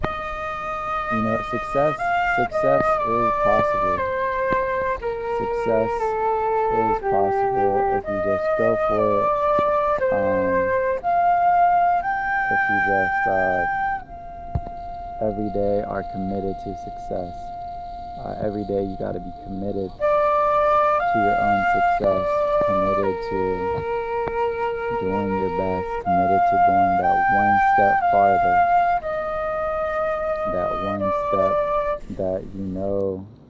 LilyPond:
\new Staff \with { instrumentName = "flute" } { \time 4/4 \tempo 4 = 60 dis''2 f''8 dis''8 d''4 | c''4 ais'4 a'4 g'4 | dis''4 d''4 c''4 f''4 | g''2 f''2~ |
f''1 | d''4 f''4 d''4 ais'4~ | ais'2 f''4 g''4 | f''4 dis''2 d''4 | }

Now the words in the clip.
you know success success is possible. Success is possible if you just go for it. Um, if you just uh, every day are committed to success. Uh, every day you got to be committed to your own success, committed to doing your best, committed to going that one step farther, that one step that you know